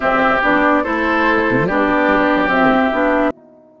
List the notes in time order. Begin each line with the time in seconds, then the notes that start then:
0.00 C4 G4 E5
0.41 B3 D4 D5
0.83 A3 E4 A4 C5
1.66 B3 D4 G4 D5
2.47 C4 E5
2.92 B3 D4